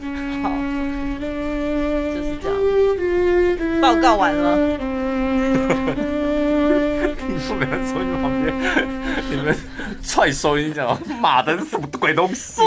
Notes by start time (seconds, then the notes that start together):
0.00 C#4
1.19 D4
2.42 G4
2.97 F4
3.58 E4
4.18 D4
4.79 C4
5.96 D4
7.19 C4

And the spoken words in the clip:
好，就是这样。报告完了。听说没人收音旁边，你们踹收音讲，妈的，是什么鬼东西啊？